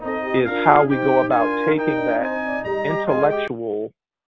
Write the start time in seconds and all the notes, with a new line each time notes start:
0.00 C4 D#4 A4 D#5
0.22 G4
0.44 D4 F4 A#4 F5
0.68 G#4
0.89 D#4 G4 C5 G5
1.30 D4 F4 A#4 G#5
1.77 D#4 G5
1.95 D4
2.17 C4 C5 G#5
2.44 D5
2.63 G3 D#5 A#5
2.89 G4
3.07 G#3 F4 G#5
3.29 G4 G5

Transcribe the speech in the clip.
is how we go about taking that intellectual